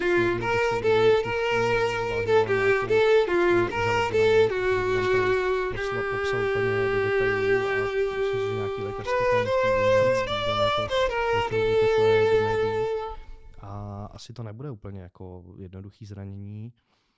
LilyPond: \new Staff \with { instrumentName = "violin" } { \time 4/4 \tempo 4 = 146 f'4 ais'4 a'4 ais'4~ | ais'4. a'8 g'4 a'4 | f'4 ais'4 a'4 fis'4~ | fis'2 g'2~ |
g'1~ | g'2 b'4 c''4~ | c''4 d''4. c''8 ais'4 | a'1 | }